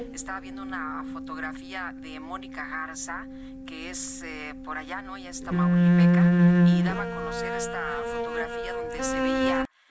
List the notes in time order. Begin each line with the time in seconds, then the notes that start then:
0.00 C4
5.50 F3
6.91 A#3
8.98 C4